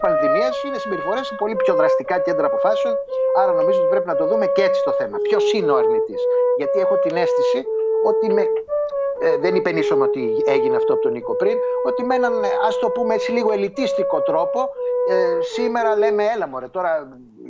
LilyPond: \new Staff \with { instrumentName = "horn" } { \time 4/4 \tempo 4 = 118 dis''4 cis''2 c''4 | cis''2 c''2 | cis''2 gis'4 a'4 | b'4 cis''4 b'4 a'4~ |
a'4 d''8 cis''8 b'8 a'8 gis'4 | a'2 b'2~ | b'2. cis''4~ | cis''4 b'4. a'8 gis'4 | }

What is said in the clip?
πανδημίας είναι συμπεριφορές σε πολύ πιο δραστικά κέντρα αποφάσεων. Άρα νομίζω ότι πρέπει να το δούμε και έτσι το θέμα. Ποιος είναι ο αρνητής; Γιατί έχω την αίσθηση ότι με ε, δεν υπενήσωμε ότι έγινε αυτό από τον Νίκο πριν, ότι με έναν ας το πούμε έτσι λίγο ελιτίστικο τρόπο ε, σήμερα λέμε έλα μωρέ τώρα